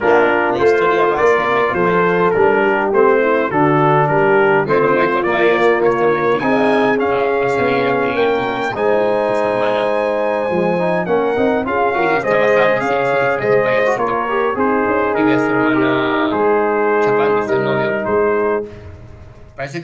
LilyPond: <<
  \new Staff \with { instrumentName = "trumpet" } { \time 4/4 \tempo 4 = 103 ais'4 c''4 d''4 c''4 | ais'4 c''4 a'4 ais'4 | c''4 d''4 cis''4 gis''4 | f''2 g''4 gis''4~ |
gis''2. fis''4 | f''4 dis''4 f''4 dis''4 | cis''4 c''4 ais'2 | c''2 ais'4 c''4 | }
  \new Staff \with { instrumentName = "horn" } { \time 4/4 f'2 ais'4 a'4~ | a'8 g'4 e'8 fis'4 g'4 | f'2. gis'4~ | gis'2 ais'4 c''4~ |
c''2. ais'4 | gis'8 ais'8 c''4 cis''4 c''4 | ais'4 dis'2.~ | dis'2. gis'4 | }
  \new Staff \with { instrumentName = "trombone" } { \time 4/4 d'4 f'2. | d'4 c'4 d'2 | c'4 ais2 dis'4 | cis'2. dis'4~ |
dis'2 gis8 dis'8 cis'8 dis'8 | f'8 fis'8 gis'2~ gis'8. fis'16 | f'8 g'8 gis'2 g'4 | gis'2 dis'2 | }
  \new Staff \with { instrumentName = "tuba" } { \time 4/4 ais4 a4 ais4 f4 | g4 a4 d4 g4 | a4 ais2 c'4 | cis'4 b4 ais4 gis4~ |
gis2 f4 ais8 c'8 | cis'4 gis4 cis'4 gis4 | ais4 c'8 cis'8 dis'2 | gis2 g4 gis4 | }
>>